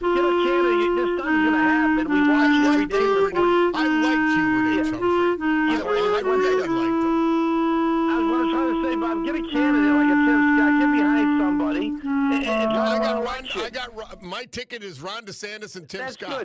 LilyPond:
\new Staff \with { instrumentName = "clarinet" } { \time 4/4 \tempo 4 = 145 f'2. dis'4~ | dis'4 d'2 g'4 | f'4 dis'2. | f'4 dis'4 gis'4 fis'4 |
e'1~ | e'2. d'4~ | d'1~ | d'4 cis'4 a2 | }